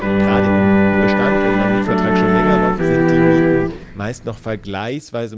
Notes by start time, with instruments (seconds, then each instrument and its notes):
0.00 cello G2, horn G3, viola D4, trumpet B4
0.92 cello G3
1.82 cello F#3, horn A3, trumpet A4
2.76 cello E3, horn B3, viola E4, trumpet G4